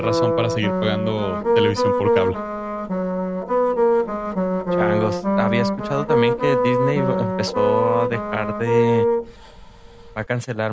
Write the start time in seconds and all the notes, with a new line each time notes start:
0.00 E3
0.62 F#3
1.15 G#3
1.43 A#3
1.75 B3
2.02 A#3
2.32 G#3
2.88 F#3
3.47 B3
3.75 A#3
4.06 G#3
4.35 F#3
4.65 F3
5.22 G3
5.77 G#3
6.07 A#3
6.38 B3
6.94 F#3
7.52 B3
8.10 G#3
8.64 A#3